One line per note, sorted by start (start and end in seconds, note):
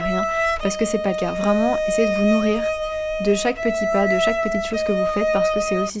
0.00 0.59 E5
0.59 3.53 D#5
3.56 4.73 E5
4.73 5.90 D#5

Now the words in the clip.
rien, parce que c'est pas le cas. Vraiment, essayez de vous nourrir de chaque petit pas, de chaque petite chose que vous faites, parce que c'est aussi